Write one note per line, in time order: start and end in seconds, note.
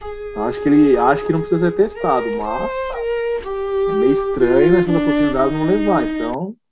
0.01 1.95 G#4
1.95 2.44 A#4
2.44 2.93 C5
2.93 3.41 A#4
3.44 4.39 G4
4.39 4.87 F4
4.87 5.34 D4
5.34 6.32 D#4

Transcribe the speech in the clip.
Acho que ele acho que não precisa ser testado, mas É meio estranho nessas oportunidades não levar, então,